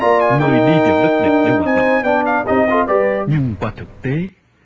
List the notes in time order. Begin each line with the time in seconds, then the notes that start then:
0.00 A#3 F4 D5 A#5
0.20 G#5
0.39 D#4 A#4 G5
1.23 D4
1.64 C4 C5 G#5
2.02 B3 D4 D5 G5
2.25 F5
2.44 C4 D#4 G4 D#5
2.70 F4 A4
2.86 G3 G4 B4 D5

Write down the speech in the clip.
người đi vào đất địch để hoạt động. Nhưng qua thực tế,